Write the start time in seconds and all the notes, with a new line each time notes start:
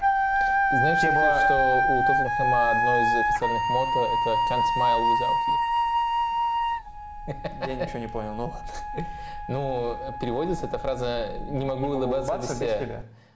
0.00 G5
2.24 G#5
3.41 A#5
6.79 G#5